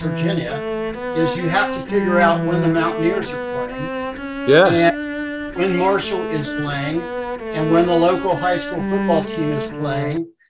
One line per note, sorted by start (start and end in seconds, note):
0.00 0.46 E3
0.48 0.94 A3
0.94 1.38 B3
1.38 1.85 C4
1.88 2.32 G3
2.32 2.77 E3
2.77 3.23 A3
3.25 3.69 B3
3.69 4.15 C4
4.16 4.61 C#4
4.61 5.53 D4
5.54 6.00 C#4
6.01 6.44 A3
6.44 6.68 D4
6.72 6.94 C#4
6.94 7.39 B3
7.39 7.84 A3
7.84 8.06 B3
8.06 8.29 C#4
8.32 8.77 D4
8.77 9.23 G3
9.23 9.69 A3
9.70 10.16 D3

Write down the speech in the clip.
Virginia, is you have to figure out when the Mountaineers are playing. Yeah. And when Marshall is playing and when the local high school football team is playing